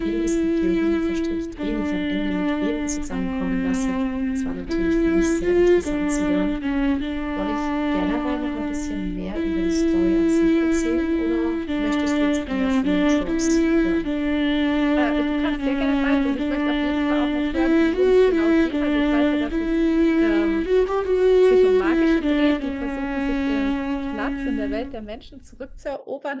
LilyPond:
\new Staff \with { instrumentName = "viola" } { \time 4/4 \tempo 4 = 77 e'2 d'2 | c'2 e'4 f'8 d'8~ | d'8 cis'8 d'2. | e'2. d'4 |
c'8 d'8 e'4 d'2 | cis'4 d'4. e'8 fis'8 e'8 | d'4 e'4. fis'16 g'16 fis'4 | e'8 d'8 cis'2. | }